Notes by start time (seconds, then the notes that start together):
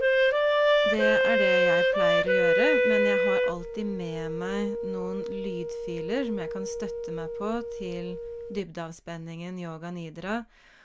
0.00 C5
0.32 D5
0.98 C5
1.93 D5
2.26 B4
3.53 A#4